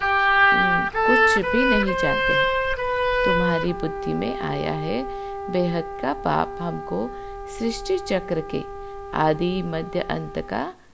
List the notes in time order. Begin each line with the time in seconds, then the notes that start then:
0.00 G4
0.93 A4
1.42 B4
1.86 C5
2.77 B4
3.67 G4